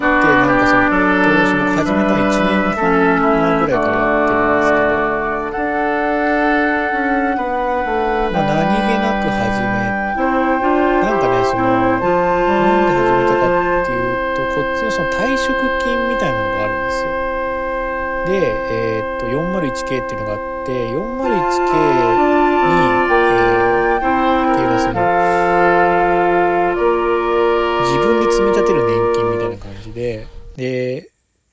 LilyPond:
<<
  \new Staff \with { instrumentName = "flute" } { \time 4/4 \tempo 4 = 65 d''2 e''2 | d''2 fis''2~ | fis''4 g''2.~ | g''4 a''2 g''4~ |
g''1~ | g''2. a''4~ | a''4 g''2 f''4~ | f''4 d''2. | }
  \new Staff \with { instrumentName = "oboe" } { \time 4/4 fis'8 g'8 a'4 b'4 a'8 e'8 | fis'2 a'2 | b'2. c''4~ | c''1~ |
c''1~ | c''1 | d''2 c''8 ais'8 a'4~ | a'4 ais'2. | }
  \new Staff \with { instrumentName = "clarinet" } { \time 4/4 d'2. cis'4 | a2 d'2~ | d'2. e'8 f'8 | g'8 e'8 f'2 e'4~ |
e'1~ | e'2. f'4~ | f'2 e'4 f'4~ | f'1 | }
  \new Staff \with { instrumentName = "bassoon" } { \time 4/4 b4 fis4 g4 a4 | d2 d'4. cis'8 | b8 a8 g2 c'8 d'8 | e'8 c'8 f8 g8 a8 f8 c'4~ |
c'1~ | c'2. f'8 e'8 | d'8 c'8 ais4 c'4 f4~ | f4 ais2. | }
>>